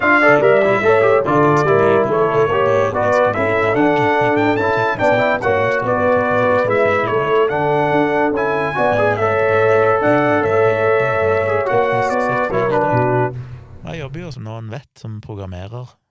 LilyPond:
<<
  \new Staff \with { instrumentName = "trumpet" } { \time 4/4 \tempo 4 = 144 f''4 e''2 d''4~ | d''4 cis''2 d''4 | e''4 fis''4. g''8 a''4 | g''4 fis''4 d''2 |
e''4 cis''4 fis''2 | gis''2 e''2 | fis''4 e''2. | fis''4 d''4 cis''8 b'4. | }
  \new Staff \with { instrumentName = "horn" } { \time 4/4 e''8 d''4. cis''4 a'4 | ais'4 a'4 cis''4 b'4 | a'1 | d''4 cis''4 b'2~ |
b'4 a'2.~ | a'4 d''4 cis''2 | d''4 cis''2.~ | cis''4. b'8 ais'4 fis'4 | }
  \new Staff \with { instrumentName = "trombone" } { \time 4/4 f'8 a'8 ais'8 e'8 a'8 g'8 f'4 | e'2 g'4 fis'4 | e'4 d'2 e'4 | d'8 e'8 fis'2. |
e'2 d'2 | e'4 fis'8 gis'8 a'2~ | a'2.~ a'8 gis'8 | fis'2 e'8 d'4. | }
  \new Staff \with { instrumentName = "tuba" } { \time 4/4 d'4 g4 a4 d4 | g4 a4 ais4 b4 | cis'4 d'2 cis'4 | b4 ais4 b2 |
gis4 a4 d4 d'4 | cis'4 b4 a2 | d'4 a2. | ais4 b4 fis4 b,4 | }
>>